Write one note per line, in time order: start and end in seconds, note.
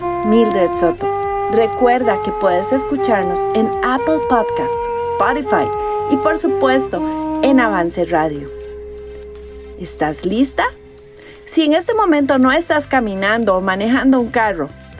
0.00 0.95 F4
0.97 1.96 G4
2.00 2.93 G#4
2.93 3.91 G4
3.94 5.41 A#4
5.41 6.39 G#4
6.40 6.89 G4
6.92 7.88 D#4
7.88 11.80 G#4